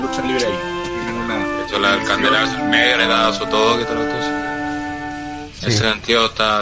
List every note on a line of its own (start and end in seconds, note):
0.00 0.44 C4
0.00 0.41 E4
0.00 1.28 C5
0.00 0.41 G5
0.41 0.85 F3
0.41 1.68 F4
0.41 2.31 A5
0.85 1.27 F4
1.29 1.67 D4
1.29 1.68 D5
1.67 2.52 C#4
1.67 2.53 E4
1.67 2.94 A4
2.32 2.53 G5
2.53 3.39 D4
2.53 2.98 D4
2.53 2.95 F#5
2.95 3.40 G3
2.95 3.38 B4
2.95 3.79 E5
3.39 3.80 A3
3.39 3.81 C#4
3.39 5.50 A4
3.80 5.49 D3
3.80 5.51 D4
3.80 5.50 F#5